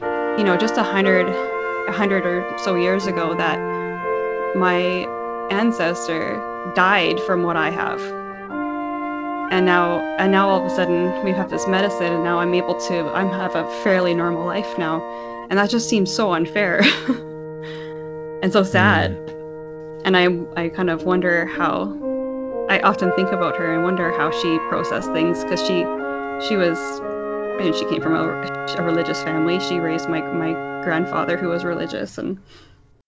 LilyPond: <<
  \new Staff \with { instrumentName = "trumpet" } { \time 4/4 \tempo 4 = 60 ais'4 f''4 d''4 c''4~ | c''4 d''2.~ | d''8 f''4 g''4 a''4 ais''8~ | ais''2.~ ais''8 g''8~ |
g''1~ | g''2. f''4 | cis''4 dis''4 f''4 dis''4 | f''1 | }
  \new Staff \with { instrumentName = "horn" } { \time 4/4 f'4 c''4. ais'8 a'4 | c''4 ais'2.~ | ais'2~ ais'8 c''4 d''8~ | d''2.~ d''8 ais'8~ |
ais'1~ | ais'2 c''2 | ais'4 gis'2.~ | gis'1 | }
  \new Staff \with { instrumentName = "trombone" } { \time 4/4 d'4 c'8 f'2~ f'8~ | f'2.~ f'8 g'8~ | g'8 f'4 dis'2 f'8~ | f'2.~ f'8 dis'8~ |
dis'1~ | dis'2. f'4~ | f'4 dis'4 cis'4. c'8 | cis'1 | }
  \new Staff \with { instrumentName = "tuba" } { \time 4/4 ais4 a4 ais4 f4 | a4 ais2 a8 g8~ | g8 d'4 dis'4 c'4 ais8~ | ais2.~ ais8 dis8~ |
dis1~ | dis4 dis'8 d'8 c'8 ais8 a4 | ais4 c'4 cis'4 gis4 | cis1 | }
>>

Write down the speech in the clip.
you know, just a hundred a hundred or so years ago that my ancestor died from what I have. And now and now all of a sudden we have this medicine and now I'm able to I'm have a fairly normal life now. And that just seems so unfair. and so sad. Mm. And I I kind of wonder how I often think about her and wonder how she processed things because she she was and she came from a, a, religious family. She raised my my grandfather who was religious and